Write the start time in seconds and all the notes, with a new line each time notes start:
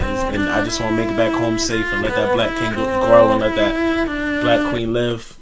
0.00 C4
0.36 D4
0.67 E4
1.70 F4
2.08 B3
2.40 E4
2.74 C4
3.40 E4
4.06 D4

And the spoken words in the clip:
is, and I just want to make it back home safe and let that Black King grow and let that Black Queen live.